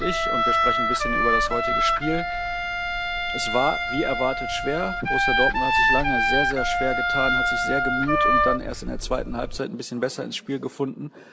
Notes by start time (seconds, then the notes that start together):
0.00 E5
0.99 D5
1.49 E5
2.00 F5
5.04 G5
5.54 A5
6.03 G5
6.55 F5
8.07 D5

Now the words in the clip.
ich, und wir sprechen ein bisschen über das heutige Spiel. Es war, wie erwartet, schwer. Borussia Dortmund hat sich lange sehr, sehr schwer getan, hat sich sehr gemüht und dann erst in der zweiten Halbzeit ein bisschen besser ins Spiel gefunden.